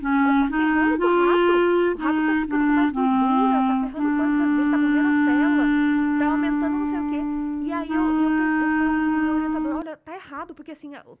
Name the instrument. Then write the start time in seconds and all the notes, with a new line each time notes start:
clarinet
0.00 C#4
0.48 D#4
0.97 F4
1.96 D#4
2.47 D4
2.92 C4
3.96 D4
7.86 D#4